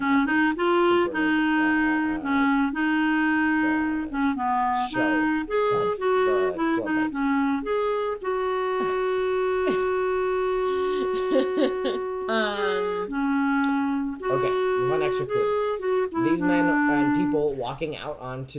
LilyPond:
\new Staff \with { instrumentName = "clarinet" } { \time 4/4 \tempo 4 = 110 cis'8 dis'8 f'4 dis'2 | cis'4 dis'2~ dis'8 cis'8 | b4 dis'4 gis'4 fis'4 | e'8 dis'8 cis'4 gis'4 fis'4~ |
fis'1~ | fis'2. gis'4 | cis'2 fis'2 | gis'4 fis'8 e'8 d'2 | }